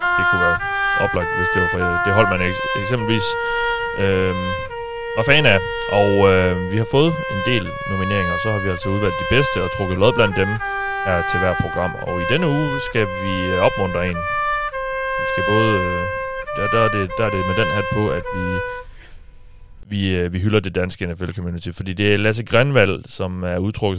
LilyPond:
\new Staff \with { instrumentName = "oboe" } { \time 4/4 \tempo 4 = 102 f'4 g'4 a'4 f'4 | c''4 ais'2 c''4 | ais'1 | c''4 cis''2 c''4~ |
c''4 ais'8 gis'8 g'2~ | g'8 c''8 b'4 c''2 | d''4 c''2. | d''4 c''2 b'4 | }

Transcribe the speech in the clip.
det kunne være oplagt, hvis det var for det hold, man eks- eksempelvis øh, var fan af. Og øh, vi har fået en del nomineringer, og så har vi altså udvalgt de bedste og trukket lod blandt dem her til hver program. Og i denne uge skal vi øh, opmuntre en. Vi skal både... Øh, der, der, er det, der er det med den hat på, at vi vi, øh, vi hylder det danske NFL-community, fordi det er Lasse Grenvald, som er udtrukket